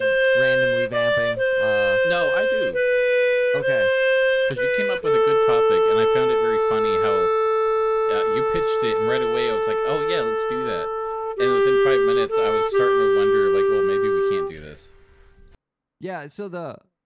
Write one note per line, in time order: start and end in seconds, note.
0.00 0.90 C5
0.91 1.37 D5
1.37 2.73 C5
2.73 3.61 B4
3.61 4.52 C5
4.56 5.01 B4
5.02 11.37 A4
11.37 12.28 G4
12.29 12.71 A4
12.71 14.53 G4